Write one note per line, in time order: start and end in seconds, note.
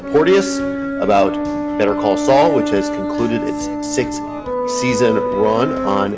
0.00 1.11 C#4
1.12 4.43 D4
4.43 5.53 B3
5.53 6.08 C4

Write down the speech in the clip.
Porteous about Better Call Saul, which has concluded its sixth season run on